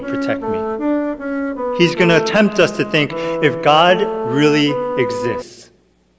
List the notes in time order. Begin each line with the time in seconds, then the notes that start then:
0.00 C#4
0.40 A3
0.78 D4
1.18 C#4
1.55 B3
1.95 A3
2.33 G#3
3.08 E3
3.87 A3
4.65 B3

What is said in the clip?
protect me? He's going to tempt us to think if God really exists,